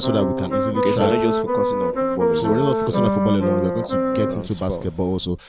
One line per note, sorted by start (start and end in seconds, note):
0.00 0.48 C3
0.49 0.73 C4
0.73 0.97 B3
0.97 1.45 A3
1.45 1.93 B3
1.94 2.18 C4
2.18 2.42 A#3
2.42 2.90 A3
2.92 3.39 G3
3.39 3.87 F3
3.88 4.37 C4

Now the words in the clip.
so that we can easily Okay, so we're not just focusing on football alone. So we're not focusing on football alone. We're going to get into sport. basketball also.